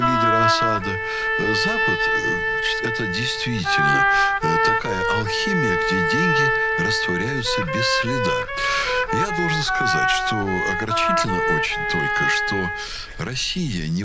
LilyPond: \new Staff \with { instrumentName = "oboe" } { \time 4/4 \tempo 4 = 149 e'2 a'2~ | a'1~ | a'4 g'2 a'4 | ais'4 a'2.~ |
a'2~ a'8 b'8 c''4 | b'4 cis''4 b'8 a'8 gis'4 | fis'2 gis'4 e'4 | a'4 gis'2. | }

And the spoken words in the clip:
лидера Асада. Э, Запад э, это действительно э, такая алхимия, где деньги растворяются без следа. Я должен сказать, что огорчительно очень только, что Россия не